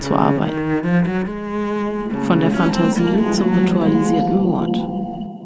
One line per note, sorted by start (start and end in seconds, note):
0.00 0.42 C#3
0.42 0.83 D#3
0.83 1.05 F3
1.05 1.25 F#3
1.25 2.10 G#3
2.11 2.53 C#3
2.53 2.73 C#4
2.73 2.94 C4
2.98 3.18 A#3
3.18 3.38 G#3
3.38 3.80 F#3
3.84 4.26 G#3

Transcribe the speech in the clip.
zu arbeiten. Von der Fantasie zum ritualisierten Mord.